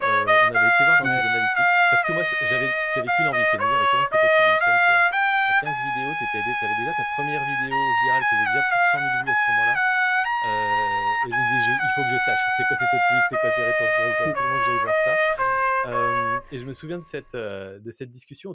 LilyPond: \new Staff \with { instrumentName = "trumpet" } { \time 4/4 \tempo 4 = 117 cis''8 dis''8 f''4 fis''4 f''4 | dis''2 f''8 dis''8 cis''4 | dis''4 f''4 g''4 gis''4~ | gis''2. ais''4 |
gis''8 fis''8 f''8 fis''8 gis''4 fis''4 | ais''2 gis''4 fis''4~ | fis''4 f''4 dis''2 | cis''4 dis''4 c''4 cis''4 | }